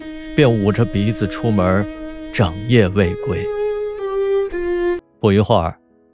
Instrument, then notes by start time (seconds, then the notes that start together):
viola
0.00 D#4
3.01 G#4
3.98 G4
4.51 F4